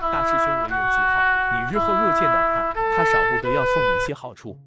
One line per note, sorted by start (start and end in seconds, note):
0.00 0.68 E4
0.69 1.71 F#4
1.73 2.75 E4
2.75 3.43 A4
3.43 4.09 B4